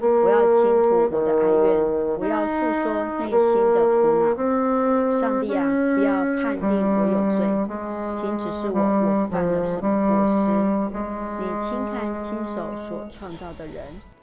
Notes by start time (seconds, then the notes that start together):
0.00 A#3
1.10 D#3
2.20 D#4
3.31 A#3
4.36 C4
5.47 C#4
6.60 G3
7.67 G#3
8.73 G3
9.31 F3
9.80 G3
10.92 G#3